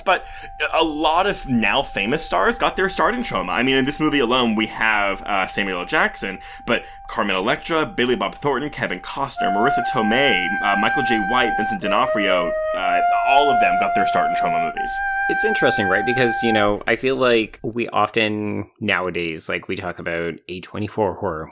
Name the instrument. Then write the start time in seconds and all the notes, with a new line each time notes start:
flute
0.00 G5
9.34 F5
9.82 G5
11.81 D#5
12.80 F5
14.74 G5